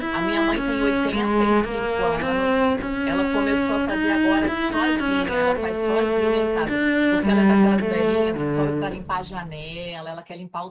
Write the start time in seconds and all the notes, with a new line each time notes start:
0.00 E4
0.56 C#4
1.12 G#3
1.64 A#3
2.21 C4
2.81 C#4
3.89 D#4
4.47 E4
4.72 D#4
4.99 C#4
5.28 B3
5.56 A3
6.68 D4
7.22 G3
7.80 A3
8.34 D3